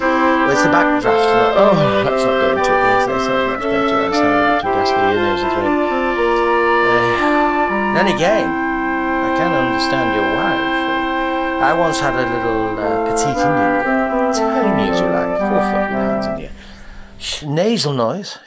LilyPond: <<
  \new Staff \with { instrumentName = "flute" } { \time 4/4 \tempo 4 = 117 c''4 d''4 f''4 d''4 | e''4 g''4 e''2 | f''4 g''4 a''2 | ais''2 a''4 ais''4 |
g''1~ | g''1~ | g''4 f''2 e''4~ | e''4 d''2 e''4 | }
  \new Staff \with { instrumentName = "oboe" } { \time 4/4 g'2 c''4. b'8 | c''4 d''4 c''4 e''4 | d''4 c''2 d''4~ | d''1 |
c''1~ | c''1~ | c''2 g'2 | a'2 g'2 | }
  \new Staff \with { instrumentName = "clarinet" } { \time 4/4 e'4 d'4 a'4 g'4~ | g'2. a'4~ | a'4 g'4 f'2~ | f'1 |
e'1~ | e'1~ | e'2 d'4 c'4~ | c'2 b4 g4 | }
  \new Staff \with { instrumentName = "bassoon" } { \time 4/4 c'4 b4 a4 g4 | c'4 b4 c'4 cis'4 | d'4 e'4 f'8 e'8 d'8 c'8 | ais2 d'4 g4 |
c'1~ | c'1~ | c'4 a4 b4 c'8 b8 | a8 g8 f4 g4 c4 | }
>>